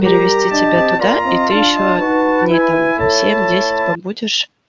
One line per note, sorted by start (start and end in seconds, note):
0.00 0.50 G3
0.00 1.00 G4
0.00 0.50 A#4
0.00 0.51 A#5
0.50 0.75 D4
0.50 0.99 D#5
0.50 1.00 A5
0.76 1.01 C4
0.99 1.24 A#3
0.99 1.99 F4
0.99 1.23 D5
0.99 1.49 A#5
1.24 1.49 C4
1.24 1.49 D#5
1.49 1.98 D4
1.49 1.74 F5
1.49 2.49 A5
1.75 1.98 D#5
1.98 2.48 D#4
1.98 2.49 F#4
1.98 2.97 B4
2.48 2.97 E4
2.48 3.95 E4
2.48 2.99 G#5
2.97 3.95 A3
2.97 3.95 C#5
2.97 3.95 A5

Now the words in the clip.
перевести тебя туда, и ты еще дней там 7-10 побудешь,